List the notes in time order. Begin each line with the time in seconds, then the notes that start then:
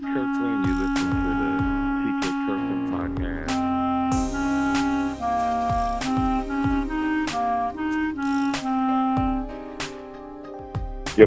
0.00 C#4
3.43 C4
4.29 C#4
5.18 A#3
6.02 C4
6.45 C#4
6.85 D#4
7.29 A#3
7.74 D#4
8.14 C#4
8.61 C4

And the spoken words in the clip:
Kirkland. You listen to the TK Kirkland podcast. Your